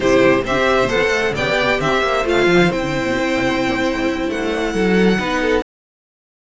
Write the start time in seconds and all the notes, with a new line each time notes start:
0.00 C3 E4 G4 C5
0.43 C4 G4 C5 E5
0.88 B3 A4 F#5
1.08 A3
1.34 B3 G4 D5 G5
1.79 C4 C5 E5
2.02 A#3
2.24 A3 F4 F5
2.46 F3
2.70 C4 E4 G5
4.28 A3 F#5
4.73 F#3 A4
5.18 B3 D#4 B4
5.41 A4